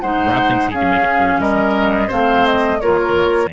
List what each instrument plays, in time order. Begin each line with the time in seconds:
0.00 bassoon G#3, clarinet D#4, oboe C5, flute F#5
0.70 bassoon C#4, clarinet C#4, oboe G#4, flute F5
1.39 bassoon G3, oboe A#4, flute D#5
2.07 bassoon A3, clarinet C4, oboe C5, flute F5
2.46 flute D#5
2.80 bassoon A#3, clarinet F4, oboe A#4, flute C#5